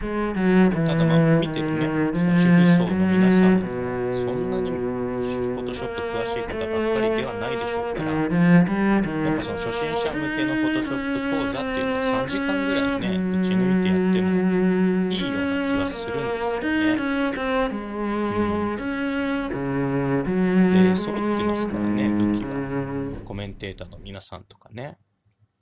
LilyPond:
\new Staff \with { instrumentName = "cello" } { \time 4/4 \tempo 4 = 83 gis8 fis8 e4 dis4 f4 | fis4 b,2. | ais4 a4 ais4 dis8 f8 | g8 dis8 ais4 dis'4 cis'4 |
c'4 cis'4 fis2~ | fis4 cis'4 ais4 dis'8 cis'8 | c'8 gis4. cis'4 cis4 | fis4 gis4 gis,4 cis4 | }